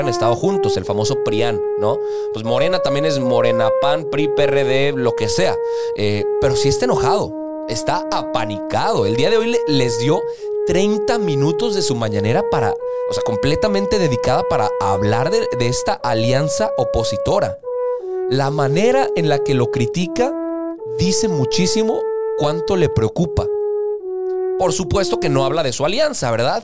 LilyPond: \new Staff \with { instrumentName = "horn" } { \time 4/4 \tempo 4 = 75 f'8 g'8 gis'2 cis''4 | c''4 gis'4 ais'4. gis'8~ | gis'8 g'8 dis'2 ais'4~ | ais'4 gis'2 ais'4 |
b'1 | cis''2 b'8 fis'8 gis'4~ | gis'4 e'4 a'2~ | a'4 gis'4 fis'4 f'4 | }